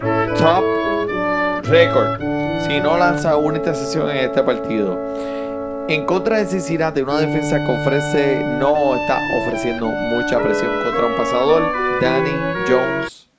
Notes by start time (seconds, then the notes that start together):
0.00 A2 C#4 E4 A4
0.26 D4 B4
0.53 A3 E4 A4 C#5
0.84 G#3
1.07 F#3 D4 D5
1.63 A2 C#4 E5
2.17 D3 D4 F#5
2.45 E3
2.76 F#3
3.01 D3
3.28 A3 C#4 E5
7.08 D3 D4 F#5
8.74 D4 A5
9.27 C#4 E4
9.53 G5
9.78 D4 F#5
10.34 G#3 B4 E5
10.91 A#3 C#4 C#5
11.43 B3 D4 D5
11.73 F#4 B4
11.99 E3 G4 C#5
12.27 C#4
12.54 F#3 F#4 A#4
12.80 E4